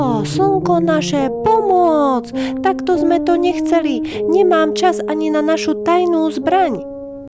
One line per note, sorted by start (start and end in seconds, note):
0.00 0.29 D3
0.31 0.60 D#3
0.61 1.17 F3
1.17 2.32 A#3
2.32 2.90 C4
2.94 3.49 D4
3.49 4.07 D#4
4.12 6.41 G#3
6.41 7.28 C#4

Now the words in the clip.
slnko naše, pomoc! Takto sme to nechceli. Nemám čas ani na našu tajnú zbraň.